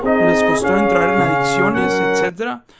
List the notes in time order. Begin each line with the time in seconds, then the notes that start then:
0.00 C4 D#4 G#4 D#5
0.60 C#4 F5
1.17 C#3
1.74 F#3 A#4 F#5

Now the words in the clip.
les costó entrar en adicciones, etc.